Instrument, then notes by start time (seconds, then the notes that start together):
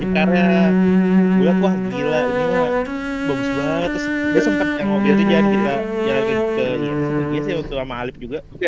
cello
0.00 F#3
1.91 B3
2.86 C#4
3.85 D4
4.80 G3
5.69 A3
6.67 D3